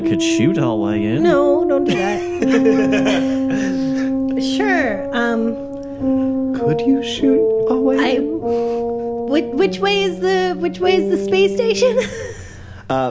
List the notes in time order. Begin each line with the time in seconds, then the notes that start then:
0.00 E4
1.21 F4
2.38 C4
4.79 C#4
6.00 C4
6.58 A#3
7.19 A3
8.41 A#3
9.61 F#3
10.81 G3